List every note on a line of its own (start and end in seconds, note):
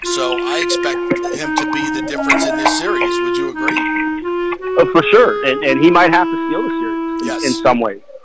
0.03 1.40 F4
1.40 2.10 D#4
2.13 2.47 C#4
2.47 2.82 D#4
2.83 3.52 F4
3.52 4.21 D#4
4.21 4.56 F4
4.59 4.94 F#4
4.97 5.65 G#4
5.65 7.76 E4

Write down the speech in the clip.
So I expect him to be the difference in this series. Would you agree? Uh, for sure, and and he might have to steal the series in, Yes. in some ways.